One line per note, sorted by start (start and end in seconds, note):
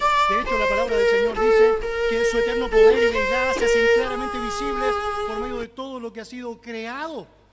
0.00 0.44 D5
0.46 0.88 C5
0.88 1.33 A#4
1.35 1.80 A4
1.82 2.71 A#4
2.71 2.94 A4
2.95 3.14 A#4
3.14 3.59 C5
3.60 4.04 A#4
4.04 5.61 G#4